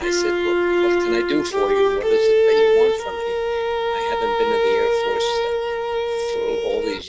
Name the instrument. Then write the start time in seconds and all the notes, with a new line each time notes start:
violin
0.01 F4
1.51 G4
2.02 A4
2.98 A#4